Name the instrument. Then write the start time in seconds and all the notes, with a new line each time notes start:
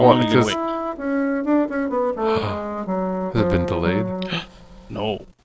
bassoon
0.00 D#4
0.48 E4
0.97 C#4
1.44 D4
1.68 C#4
1.89 B3
2.15 A3
2.39 G#3
2.86 F#3
3.35 F3
3.82 F#3